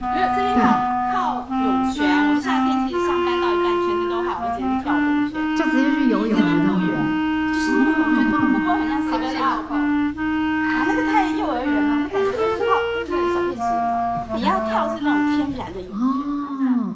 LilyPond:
\new Staff \with { instrumentName = "clarinet" } { \time 4/4 \tempo 4 = 124 b2. c'4 | d'4 c'4 f'2~ | f'4 ais8 c'8 d'4 dis'4~ | dis'4 d'4 dis'2~ |
dis'1 | d'4 dis'2. | d'4 g'8 a'8 ais'4 f'4 | ais4. a16 g16 a4 d'4 | }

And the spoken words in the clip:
没有，这边靠。靠涌泉，我们夏天其实上班到一半，全身都汗，我们直接去跳涌泉，就直接去游泳。这边不远，就是那个涌泉，不不很像 seven up。啊，那个太幼儿园了，那感觉都是泡，就是那个小便池有没有？你要跳是那种天然的涌泉。